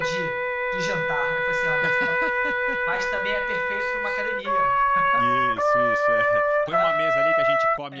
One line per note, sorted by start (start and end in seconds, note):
0.00 4.44 B4
4.45 5.56 C#5
5.57 6.68 D5
6.72 7.78 E5